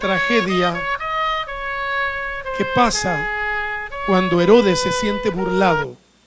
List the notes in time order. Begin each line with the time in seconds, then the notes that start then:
0.00 C#5
0.48 D#5
0.73 C#5
0.99 D#5
1.47 C#5
2.44 C5
2.93 G#4
3.90 C#5
4.37 B4
5.37 A#4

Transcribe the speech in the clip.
tragedia que pasa cuando Herodes se siente burlado,